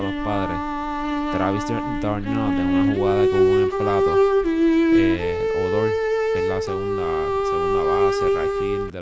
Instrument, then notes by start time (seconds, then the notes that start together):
viola
0.00 D4
2.25 C#4
2.95 F#4
3.71 G4
4.43 E4
5.19 A4
6.66 G4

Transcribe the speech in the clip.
los Padres. Travis Darnot en una jugada que hubo en el plato. Eh, Odor, que es la segunda, segunda base, right de